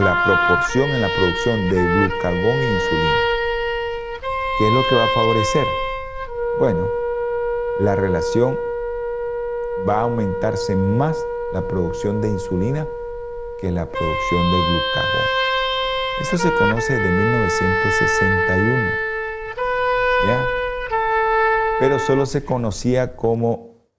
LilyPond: \new Staff \with { instrumentName = "oboe" } { \time 4/4 \tempo 4 = 86 f'4 ais'4. a'8 ais'4~ | ais'2 c''2~ | c''4 ais'2.~ | ais'1~ |
ais'1 | c''2.~ c''8 ais'8 | a'1 | b'2 a'2 | }